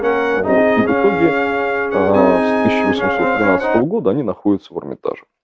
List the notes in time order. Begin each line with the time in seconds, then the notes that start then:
0.00 A#3 C#4 A#4 F#5
0.42 C4 D#4 G#4 D#5
0.84 C#4 F5
1.91 F#5
2.13 C4 D#4 G#5
2.96 C#4 F5
3.19 C4
3.40 C#4 C#5
3.59 D#4 C5 F#5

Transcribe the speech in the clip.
Вот, и в итоге э, с 1813 года они находятся в Эрмитаже.